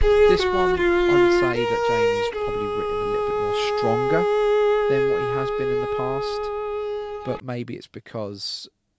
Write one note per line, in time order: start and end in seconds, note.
0.01 0.39 G#4
0.39 0.77 F#4
0.77 1.54 F4
1.54 2.32 A#4
2.32 7.39 G#4